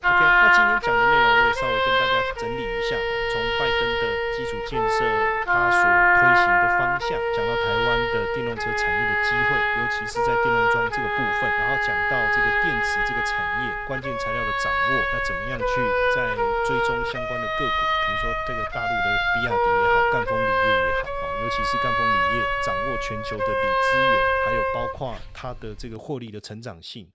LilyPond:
\new Staff \with { instrumentName = "oboe" } { \time 4/4 \tempo 4 = 77 f'4 ais'4 c''4 ais'4~ | ais'2 a'4 f'4~ | f'4 ais'2 gis'4~ | gis'4 ais'4 gis'2~ |
gis'2 cis''2 | b'4 ais'4 dis''2 | f''4 ais'4 c''4 cis''4~ | cis''2 c''2 | }